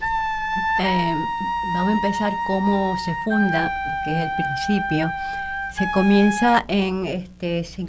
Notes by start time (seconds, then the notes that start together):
0.00 A5
0.83 A#5
3.29 G5
5.76 G#5